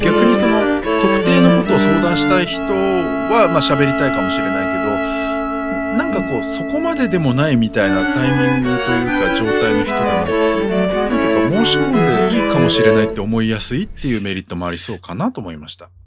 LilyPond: <<
  \new Staff \with { instrumentName = "violin" } { \time 4/4 \tempo 4 = 146 d''2 cis''4 d''4 | e''4 f''4 e''2~ | e''1~ | e''1~ |
e''2. fis''4 | gis''4 fis''4 g''4 fis''4 | e''8 d''8 cis''4 d''4 cis''4 | fis''4 e''4 d''4 cis''4 | }
  \new Staff \with { instrumentName = "violin" } { \time 4/4 a'4 g'4 a'2 | ais'4 a'2.~ | a'1~ | a'1~ |
a'1 | b'4 cis''4 b'4 a'4 | b'4 a'4. fis'8 e'4 | fis'4 gis'8 a'8 b'8 gis'8 a'4 | }
  \new Staff \with { instrumentName = "clarinet" } { \time 4/4 f'4 e'8 d'8 e'4 f'8 e'8 | d'2 cis'2~ | cis'1~ | cis'1~ |
cis'2. d'4~ | d'4 fis'8 e'8 d'8 e'8 fis'8 d'8 | b4 e'4 a8 b8 cis'8 e'8 | d'8 cis'8 b4 e'2 | }
  \new Staff \with { instrumentName = "cello" } { \time 4/4 d'8 c'8 ais4 a8 g8 f4 | g4 d4 a2~ | a1~ | a1~ |
a2. d'8 cis'8 | b4 ais4 b8 cis'8 d'8 b8 | gis4 a8. g16 fis8 gis8 a4 | d4 e8 fis8 gis8 e8 a4 | }
>>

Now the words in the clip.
逆にその、特定のことを相談したい人は、ま、喋りたいかもしれないけど、んなんうんかこう、そこまででもないみたいなタイミングというか、状態の人でも、うん。なんていうか、申し込んでいいかもしれないって思いやすいっていうメリットもありそうかなと思いました。